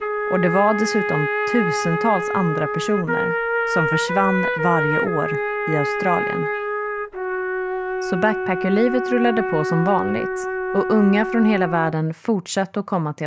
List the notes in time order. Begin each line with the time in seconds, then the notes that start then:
0.00 G#4
3.07 A#4
4.07 B4
4.59 A#4
5.06 G#4
7.13 F#4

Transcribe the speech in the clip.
Och det var dessutom tusentals andra personer som försvann varje år i Australien. Så backpackerlivet rullade på som vanligt och unga från hela världen fortsatte att komma till